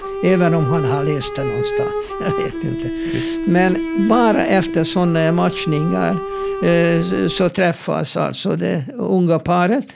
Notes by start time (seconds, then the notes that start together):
0.00 G4
1.20 G#4
2.08 G4
2.51 E4
5.03 G4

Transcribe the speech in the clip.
Även om han har läst det någonstans. Jag vet inte. Men bara efter sådana matchningar eh, så träffas alltså det unga paret.